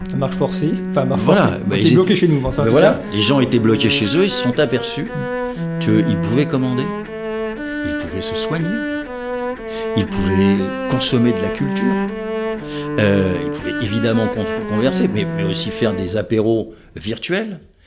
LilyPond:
\new Staff \with { instrumentName = "cello" } { \time 4/4 \tempo 4 = 119 fis1~ | fis4 cis'4 gis4 cis4 | cis'8 b8 ais4 b4 e4~ | e4 gis4 a4 d'4 |
a4 d'4 b4 a4 | g4 c'4 a4 g4 | a4 d2 d'8 cis'8 | b8 a8 gis8 fis8 e4 a4 | }